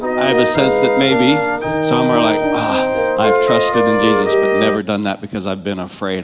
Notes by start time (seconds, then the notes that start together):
0.00 B3 D#4 F#4 D#5
0.28 A#3
0.52 G#3 B4 F5
1.08 A#3 D4 A#4
1.60 D#3 D#4 G5
2.11 D#4
2.41 D4
2.65 C4 C5
2.95 A#3
3.21 A3 F4 F5
3.47 D#5
3.71 A#3 A#4 D5
4.01 G#3
4.24 G3 G4 D#5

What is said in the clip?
I have a sense that maybe some are like, ah, I've trusted in Jesus, but never done that because I've been afraid.